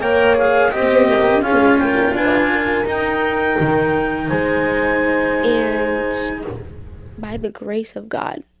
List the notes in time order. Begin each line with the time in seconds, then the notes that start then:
0.00 A#3 A#4 C#5 G5
0.34 G#4 F5
0.71 C4 G4 C5 D#5
1.09 A#4
1.41 C#4 F4 G#4 F5
1.78 A#4 G5
2.12 D4 B4 G#5
2.51 A#4
2.85 D#4 G5
3.60 D#3
4.27 G#3 C5 G#5